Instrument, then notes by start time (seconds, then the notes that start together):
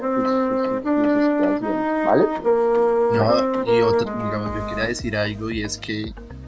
bassoon
0.00 C4
0.83 D4
1.60 D#4
2.43 A#3
3.26 C4
3.65 A#3
4.04 G#3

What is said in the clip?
sus, sus- sus necesidades y demás, ¿vale? No, y otra, digamos, yo quería decir algo y es que,